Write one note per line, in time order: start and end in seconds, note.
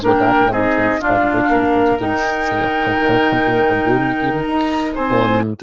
0.00 0.50 A#3
0.00 0.49 D4
0.00 0.51 A#4
0.00 0.52 G5
0.50 0.99 C4
0.50 1.00 D#4
0.50 1.00 G#4
0.50 1.01 D#5
1.00 1.98 D4
1.00 1.49 D4
1.00 1.49 F4
1.00 1.99 F5
1.49 1.98 A#3
1.49 4.94 A#4
1.99 5.43 D#4
1.99 2.98 D#4
1.99 4.42 G5
2.99 4.46 D#3
4.42 4.95 D#4
4.42 4.91 A#5
4.94 5.43 C4
4.94 5.43 C5
4.94 5.43 G#5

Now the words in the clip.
Soldaten damals während des Zweiten Weltkrieges. Bei uns hat ja, nicht, ja auch kaum Kampfhandlungen am Boden gegeben. Und